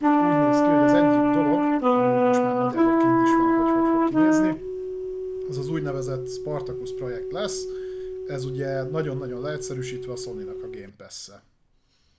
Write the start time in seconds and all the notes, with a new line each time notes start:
0.01 D4
1.81 B3
2.74 E4
4.10 D#4
4.54 F#4